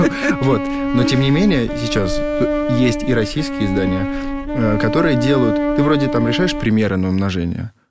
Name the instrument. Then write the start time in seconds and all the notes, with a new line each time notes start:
viola
0.00 C#4
1.67 D4
3.36 C#4
4.47 D4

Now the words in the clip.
Вот. Но, тем не менее, сейчас есть и российские издания, э, которые делают... Ты вроде там решаешь примеры на умножение,